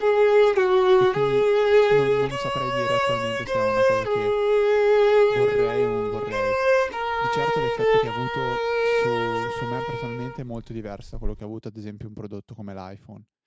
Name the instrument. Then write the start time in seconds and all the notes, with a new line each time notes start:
violin
0.00 G#4
0.56 F#4
1.14 G#4
2.30 C#5
3.47 C5
4.04 G#4
6.31 C5
6.92 A#4
7.77 A4
8.06 A#4